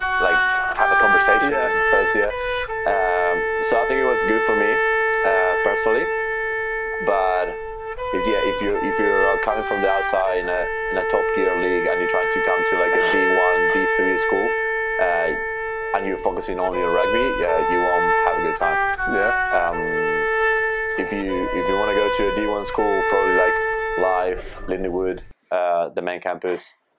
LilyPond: \new Staff \with { instrumentName = "oboe" } { \time 4/4 \tempo 4 = 79 fis'4 g'4 a'4 b'8 a'8~ | a'1~ | a'2~ a'8 b'4 a'8~ | a'8 g'4 a'2~ a'8~ |
a'1~ | a'2 b'4 a'4~ | a'8 g'8 fis'4 a'2 | b'2 a'2 | }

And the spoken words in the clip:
like have a conversation Yeah. in the first year. Um, so I think it was good for me uh, personally, but is yeah if you if you're coming from the outside in a in a top tier league and you're trying to come to like a D one D three school, uh, and you're focusing only on rugby, yeah, you won't have a good time. yeah Um, if you if you want to go to a D one school, probably like Life, Lindenwood, uh, the main campus,